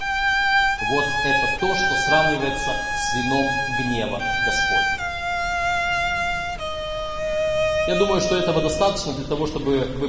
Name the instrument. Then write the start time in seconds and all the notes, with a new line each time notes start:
violin
0.00 G5
0.77 G#5
1.59 G5
2.39 G#5
4.19 G5
4.98 F5
6.58 D#5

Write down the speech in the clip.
Вот это то, что сравнивается с вином гнева Господня. Я думаю, что этого достаточно для того, чтобы вы